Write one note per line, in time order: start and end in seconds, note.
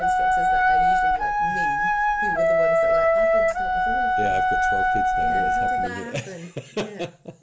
0.00 1.18 F#5
1.18 2.35 G#5
2.35 3.53 E5
3.53 5.87 F#5